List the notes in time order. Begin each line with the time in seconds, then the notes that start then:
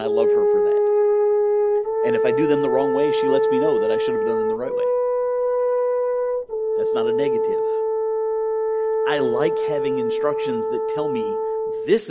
0.00 G#4
1.84 A4
4.62 B4
6.49 A4